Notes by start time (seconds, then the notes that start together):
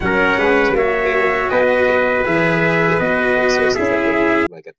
0.00 F#3 C#4 A#4 F#5
0.36 G#3 B4
0.73 A#3 F#4 C#5 E5
1.49 B3 B4 D#5
2.25 E3 G#4 E5
2.99 B3 F#4 D#5
3.74 C#4 E4 G#4 E5